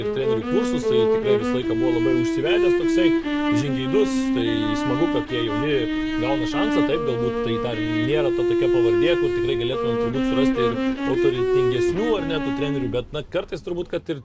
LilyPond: \new Staff \with { instrumentName = "viola" } { \time 4/4 \tempo 4 = 148 gis8 a8 b4 a4 gis8 b8 | e'2 f'4 e'4 | d'4 c'2 d'4~ | d'4 dis'8 d'8 dis'2 |
d'4 ais2 dis'4 | f'1 | ais4 c'4 ais8 c'8 cis'8 f'8 | fis'4 f'8 dis'8 cis'2 | }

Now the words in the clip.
ir trenerių kursus, tai tikrai visą laiką buvo labai užsivedęs toksai žingeidus, tai smagu, kad tie jauni gauna šansą, taip, galbūt tai dar nėra ta tokia pavardė, kur tikrai galėtumėm turbūt surasti ir autoritingesnių ar netų trenerių, bet na, kartais turbūt, kad ir